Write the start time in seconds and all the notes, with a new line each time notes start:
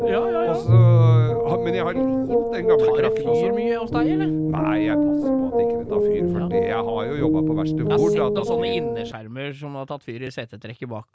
0.00 A#3
0.66 A#2
1.28 A#3
1.94 C4
2.29 A#3
2.62 A3
3.24 A#3
3.91 D#3
4.57 D#4
4.89 D4
5.22 C4
5.51 A#3
5.89 G#3
6.17 F3
6.50 A#3
7.18 D#3
7.83 G#3
8.45 A#3